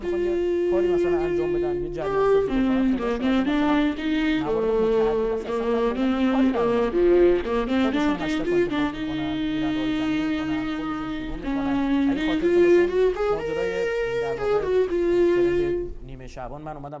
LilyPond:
\new Staff \with { instrumentName = "viola" } { \time 4/4 \tempo 4 = 121 f'1 | g'4 c'4 ais8 c'8 d'4 | dis'4 a2 ais4 | c'4~ c'16 ais8. f4 ais8 c'8 |
d'8 dis'8 f'8 d'8 dis'2~ | dis'2. cis'4~ | cis'8 dis'8 f'4 fis'8 gis'8 ais'4~ | ais'4 gis'8 fis'8 f'2 | }